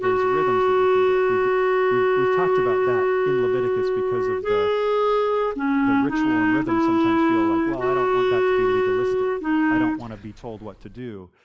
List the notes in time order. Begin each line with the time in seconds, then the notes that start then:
0.00 F#4
4.42 G#4
5.55 C#4
6.08 D#4
6.65 E4
7.77 F#4
9.40 D#4